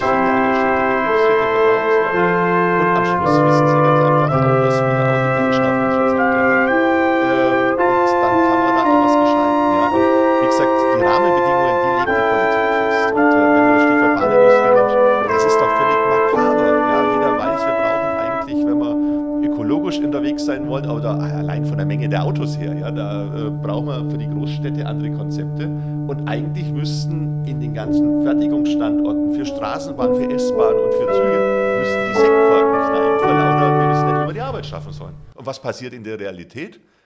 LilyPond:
<<
  \new Staff \with { instrumentName = "trumpet" } { \time 4/4 \tempo 4 = 56 c''2. d''4 | e''4.~ e''16 f''8 g''4 a''8.~ | a''16 ais''2 a''4 g''8.~ | g''16 f''4 e''8 d''8 c''4 d''8.~ |
d''16 e''4 fis''2~ fis''8.~ | fis''1~ | fis''1~ | fis''4 e''4. d''4. | }
  \new Staff \with { instrumentName = "horn" } { \time 4/4 g'4 a'2 b'4 | c''1~ | c''16 d''4 c''2 a'8.~ | a'4~ a'16 b'4 a'4. gis'16~ |
gis'16 a'2.~ a'8.~ | a'1~ | a'1 | b'2 a'2 | }
  \new Staff \with { instrumentName = "trombone" } { \time 4/4 e'2 f'2 | g'2.~ g'16 f'8.~ | f'4~ f'16 g'4 f'4 e'8.~ | e'16 d'4 b4 e'4 d'8.~ |
d'16 e'4 d'2~ d'8.~ | d'1~ | d'1~ | d'2 cis'4 fis'4 | }
  \new Staff \with { instrumentName = "tuba" } { \time 4/4 c'4 a4 f4 d4 | c4 c'4~ c'16 e'4 f'8 e'16~ | e'16 d'4 e'4 f'4 cis'8.~ | cis'16 d'4 gis4 a4 b8.~ |
b16 cis'4 d'2 d8.~ | d1~ | d2 d'4. cis'8 | b8 a8 g4 a4 d4 | }
>>